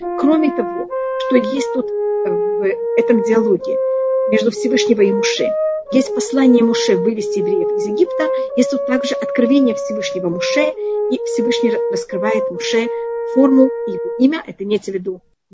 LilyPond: \new Staff \with { instrumentName = "horn" } { \time 4/4 \tempo 4 = 134 f'2 c''4. ais'8 | gis'2 ais'2 | c''2 gis'4 ais'4 | dis''4 cis''8 gis'8 ais'2 |
gis'2 c''4 cis''4~ | cis''2. c''4 | gis'4 ais'2 c''4 | ais'1 | }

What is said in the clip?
Кроме того, что есть тут э, в этом диалоге между Всевышнего и Муше, есть послание Муше вывести евреев из Египта, есть тут также откровение Всевышнего Муше, и Всевышний раскрывает Муше форму его имя, это имеется в виду